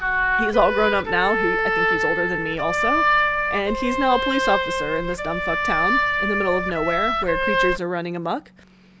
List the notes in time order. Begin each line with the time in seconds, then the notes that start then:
0.00 F#4
0.53 B4
1.05 A4
2.57 D5
3.65 C5
5.17 D5
6.74 E5
7.26 C5